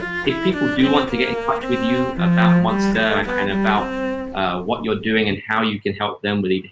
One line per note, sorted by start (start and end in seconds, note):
0.00 0.27 F4
0.28 0.53 E4
0.53 0.80 D4
0.82 1.08 C4
1.08 1.61 A#3
1.61 2.15 C4
2.17 2.68 F3
2.68 2.95 G3
2.97 3.24 A3
3.25 3.49 B3
3.49 3.76 G3
3.78 4.32 C4